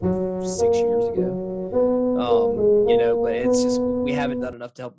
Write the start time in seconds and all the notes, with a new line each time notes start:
0.02 F#3
0.58 A#3
1.15 F#3
1.72 B3
2.27 A#3
2.57 G#3
2.85 A#3
3.43 B3